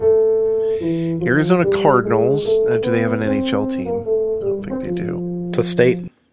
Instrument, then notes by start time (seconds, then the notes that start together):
tuba
0.00 A3
0.80 E3
1.20 F3
1.63 G3
2.03 G#3
2.45 A3
2.82 B3
3.25 C4
3.85 A#3
4.04 A3
4.41 G3
4.69 C4
4.85 F3